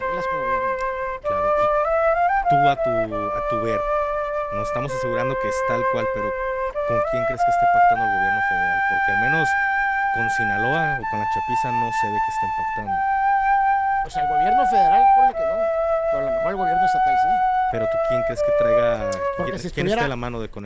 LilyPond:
\new Staff \with { instrumentName = "flute" } { \time 4/4 \tempo 4 = 98 c''2 d''4 e''8 f''16 g''16 | f''8 e''8 d''2. | c''2. d''8 e''8 | f''4 g''2.~ |
g''2 a''2~ | a''4 g''2 fis''4 | g''4 e''2 fis''4~ | fis''4 e''4 d''4 cis''4 | }